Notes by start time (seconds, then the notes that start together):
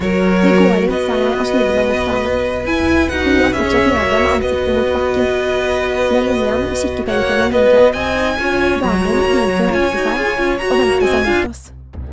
0.00 F#3 F#4 A#4 C#5
0.87 B3 B4 D#5
2.65 E4 G#5
3.09 D#4 F#4 F#5
3.52 C#4 G#4 E5
3.64 C#5
3.96 A#3 F#4
4.40 B3 B4 D#5
7.07 A#3 C#5 F#5
7.50 B3 B4 D#5
7.92 C4 D#5 G#5
8.14 D#4
8.39 C#4 F4 C#5
8.82 F#3 F#4 A#5
9.05 G#3
9.25 A#3
9.46 F#3
9.69 C#4 F4 G#5
9.92 D#4 F#4
10.15 F4 G#4
10.37 C#4 F4
10.58 F#4 A#5
10.82 A#3
11.00 C4 D#5 G#5
11.23 D4 F4 F5